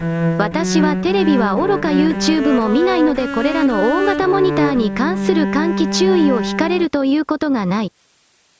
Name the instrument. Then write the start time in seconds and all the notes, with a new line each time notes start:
cello
0.00 E3
0.53 F#3
1.06 G3
1.59 D3
1.83 F#3
2.12 G3
2.36 A3
2.61 B3
3.18 C#4
3.70 D4
4.21 D3
4.74 G3